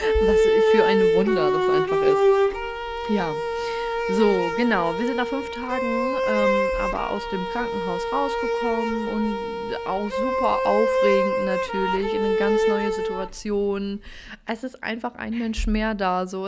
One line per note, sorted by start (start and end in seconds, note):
0.00 1.26 A4
1.26 1.87 F#4
1.87 2.51 G4
2.53 5.68 A#4
5.68 6.95 C5
6.96 10.10 A#4
10.10 11.67 C5
11.67 11.99 A#4
12.02 13.28 A4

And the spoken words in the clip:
was für ein Wunder das einfach ist. Ja, so, genau. Wir sind nach fünf Tagen ähm, aber aus dem Krankenhaus rausgekommen und auch super aufregend natürlich, in eine ganz neue Situation. Es ist einfach ein Mensch mehr da, so.